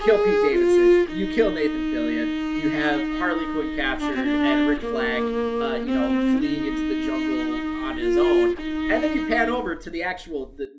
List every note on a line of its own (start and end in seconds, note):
0.00 0.53 G#4
0.53 1.06 F4
1.08 4.00 D#4
4.00 4.13 D4
4.14 4.24 C4
4.24 4.77 D4
4.82 5.87 A#3
5.87 6.40 C4
6.42 8.00 D#4
8.00 8.54 F4
8.58 9.65 D#4